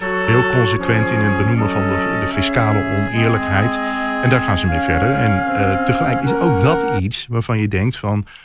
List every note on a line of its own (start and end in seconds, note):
0.00 0.76 F#3
0.00 0.78 F#4
0.00 0.78 A4
0.00 1.56 C#5
0.78 1.56 F3
0.78 3.12 C#4
0.78 1.57 G#4
1.56 2.33 F#3
1.56 2.34 A4
1.56 2.32 D#5
2.32 3.11 C#3
2.32 6.23 G#4
2.32 3.10 E5
3.12 4.67 G#3
3.12 4.69 C4
3.12 4.66 D#5
4.66 5.45 C#4
4.66 7.00 C#4
4.66 6.22 F5
5.45 6.23 C4
6.22 7.00 A#3
6.22 7.00 A#4
6.22 7.00 F#5